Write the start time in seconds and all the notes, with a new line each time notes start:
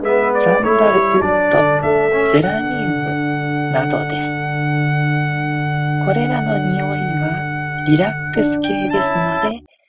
0.00 G#3 B3 B4 E5
0.34 D5
0.61 A3 E4 A4 C#5
0.91 G3
1.21 F#3 D4 D5
1.52 D3
1.82 A3 E5
2.11 C#4
2.39 D3 D4 F#5
8.35 D4
8.63 G5
8.89 C#4 E4 A5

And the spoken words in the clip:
サンダルウッド、ゼラニウムなどです。これらの匂いはリラックス系ですので、